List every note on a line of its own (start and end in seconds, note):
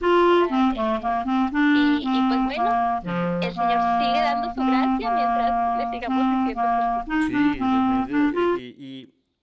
0.01 0.49 F4
0.49 0.74 C4
0.75 1.00 A3
1.01 1.24 A#3
1.24 1.50 C4
1.51 2.01 D4
2.01 2.51 C4
2.55 3.02 A#3
3.02 3.52 F3
3.55 4.55 A#3
4.55 5.01 C4
5.01 6.02 A#3
6.06 6.53 C4
6.53 7.03 A#3
7.07 7.30 D#4
7.30 7.55 D4
7.57 8.07 C4
8.09 8.33 D4
8.33 8.58 F4